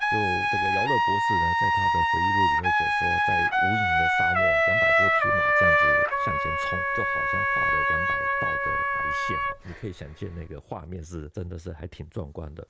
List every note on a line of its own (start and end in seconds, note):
0.00 0.87 G#5
0.87 2.60 A#5
2.63 3.50 G#5
3.51 4.35 F#5
4.35 5.20 E5
5.20 6.07 D5
6.10 9.58 C#5